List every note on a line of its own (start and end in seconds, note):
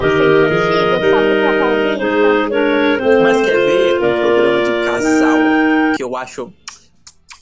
0.00 0.50 D#3
0.00 0.48 G4
0.00 1.00 A#4
0.00 1.97 D#5
0.48 1.00 F3
0.48 0.98 G#4
0.98 1.99 G3
0.98 2.00 D#4
0.98 1.98 A#4
1.97 2.99 G#3
1.97 2.48 D#4
1.97 2.50 G#4
1.97 2.47 C5
2.49 2.97 D4
2.49 3.01 A#4
2.49 2.98 C#5
2.97 3.99 A3
2.97 3.47 C4
2.97 3.98 C5
2.97 4.00 C5
3.51 5.00 F4
3.99 4.98 A#3
3.99 5.97 A#4
3.99 5.01 D5
4.98 5.97 D#4
4.98 5.97 G5